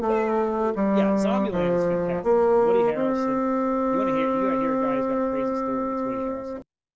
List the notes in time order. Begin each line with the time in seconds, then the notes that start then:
0.00 A3
0.75 G3
1.52 F3
2.23 A#3
2.94 C4